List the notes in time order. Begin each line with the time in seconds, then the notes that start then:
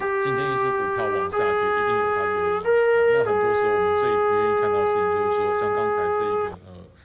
0.00 G4
1.32 G#4
2.64 A#4
3.25 G#4